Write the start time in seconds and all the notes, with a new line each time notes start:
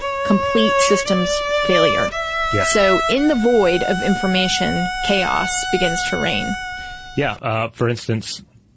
0.00 C#5
1.05 D5
2.11 E5
3.17 F#5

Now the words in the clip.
complete systems failure. Yeah. So in the void of information, chaos begins to reign. Yeah, uh, for instance,